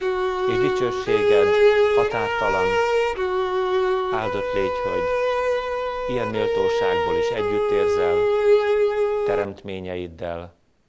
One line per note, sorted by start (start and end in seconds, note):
0.00 1.05 F#4
1.05 2.10 G#4
2.10 3.15 A#4
3.16 4.21 F#4
4.22 6.32 B4
6.33 7.37 A#4
7.37 9.45 G#4